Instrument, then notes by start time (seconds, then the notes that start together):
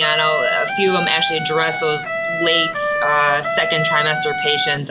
trumpet
0.00 E5
0.68 G5
1.36 F#5
2.05 E5
2.73 D5
3.43 E5
4.08 F#5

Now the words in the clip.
at. A few of them actually address those late uh, second trimester patients.